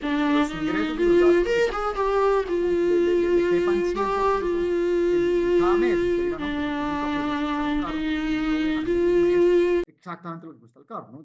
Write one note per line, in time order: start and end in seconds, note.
0.02 0.49 D4
0.49 0.97 D#4
0.97 1.45 F4
1.45 1.70 A#4
1.72 1.95 G#4
1.95 2.44 G4
2.48 3.95 F4
3.95 4.41 G4
4.41 6.38 F4
6.38 7.85 D4
7.86 8.85 D#4
8.85 9.84 F4